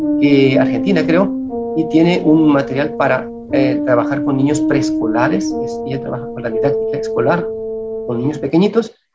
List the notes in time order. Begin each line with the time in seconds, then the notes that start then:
0.00 D4
0.50 C4
1.49 A#3
3.50 D4
4.50 D#4
5.50 A#3
6.49 A3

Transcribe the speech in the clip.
que, argentina creo, y tiene un material para eh, trabajar con niños preescolares, ella trabaja con la didáctica escolar, con niños pequeñitos.